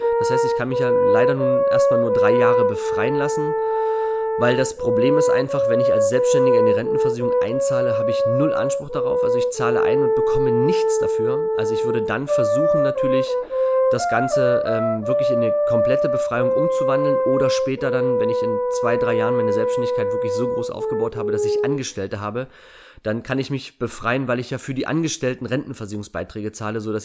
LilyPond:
\new Staff \with { instrumentName = "horn" } { \time 4/4 \tempo 4 = 88 ais'4 b'4 cis''4 b'4 | a'2. b'4 | cis''4 b'4 a'8 b'8 cis''4~ | cis''4 b'4 a'2~ |
a'2 d''4 c''8 b'16 c''16~ | c''8 f''8 d''8 e''8 d''2 | c''2 b'2~ | b'2~ b'8 a'8 gis'4 | }